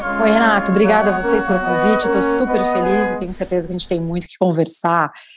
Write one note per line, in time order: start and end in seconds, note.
0.00 0.81 C#3
0.00 0.82 G#3
0.00 0.81 F4
0.00 1.61 C#5
0.81 1.01 F#3
0.81 1.01 A#3
0.81 2.80 F#4
1.01 1.21 G#3
1.01 1.21 B3
1.22 1.42 A#3
1.22 1.42 C#4
1.42 1.65 F#3
1.42 1.59 A#3
1.59 1.99 B3
1.59 2.02 D#5
1.65 2.02 B3
2.02 2.42 A#3
2.02 2.44 C#4
2.02 2.42 C#5
2.44 3.24 B3
2.44 2.86 B3
2.44 2.82 D#5
2.80 3.26 G#3
2.80 3.21 G#4
2.80 3.22 B4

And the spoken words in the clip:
Oi, Renato. Obrigada a vocês pelo convite. Estou super feliz e tenho certeza que a gente tem muito que conversar,